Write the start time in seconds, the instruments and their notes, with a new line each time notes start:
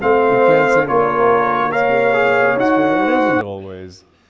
0.00 tuba A3, trombone C4, horn C5, trumpet F5
0.87 tuba A#3, trombone F4, horn A#4, trumpet C#5
1.70 trombone A#4, horn C#5, trumpet F5
2.13 trombone G#4
2.55 tuba D#4, trombone F#4, trumpet F#5
3.00 horn C5